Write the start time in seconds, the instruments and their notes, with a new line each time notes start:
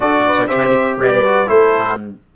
0.00 tuba D4, trombone F#4, horn A4, trumpet D5
0.26 horn B4
0.47 tuba C4, trombone G4, horn C5, trumpet E5
0.99 tuba G3, horn B4, trumpet D5
1.24 trombone F#4
1.46 tuba A3, trombone E4, horn A4, trumpet C5